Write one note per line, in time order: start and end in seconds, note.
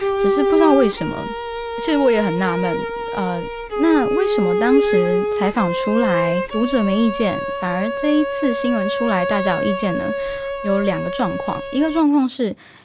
0.00 0.92 G4
0.96 3.69 A#4
3.69 5.53 G#4
5.56 6.48 C5
6.49 12.01 C#5